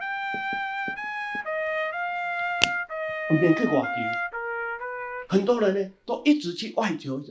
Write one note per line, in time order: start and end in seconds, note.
0.00 0.96 G5
0.96 1.44 G#5
1.45 1.92 D#5
1.92 2.88 F5
2.89 3.83 D#5
3.83 4.31 F5
4.32 4.79 A#4
4.79 5.27 B4